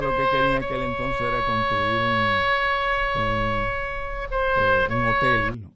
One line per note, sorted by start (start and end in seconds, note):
0.00 0.60 C5
0.60 4.27 C#5
4.31 4.89 C5
4.89 5.50 C#5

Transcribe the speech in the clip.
lo que quería en aquel entonces era construir un, un, eh, hotel,